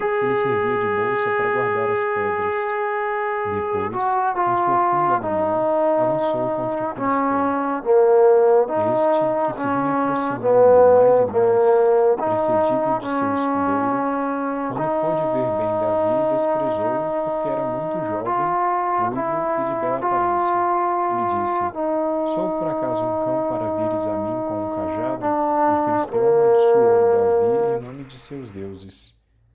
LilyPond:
\new Staff \with { instrumentName = "trombone" } { \time 4/4 \tempo 4 = 69 gis'1~ | gis'8 fis'8 f'4 dis'2 | cis'4 ais4 dis'4 cis'4 | b4 ais4 dis'4 cis'4~ |
cis'4 dis'2.~ | dis'4 f'4 e'4 f'4~ | f'4 dis'2.~ | dis'4 d'4 ais2 | }